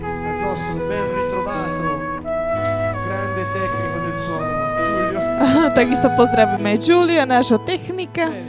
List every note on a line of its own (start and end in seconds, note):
0.02 0.75 G#4
0.75 1.46 B4
1.46 2.20 C#5
2.24 2.93 E5
2.93 4.39 C#5
4.39 5.12 D#5
5.13 5.86 E5
5.88 6.57 F#5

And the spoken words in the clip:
al nostro ben ritrovato grande tecnico del suono, Giulio. takisto pozdravíme Julia, nášho technika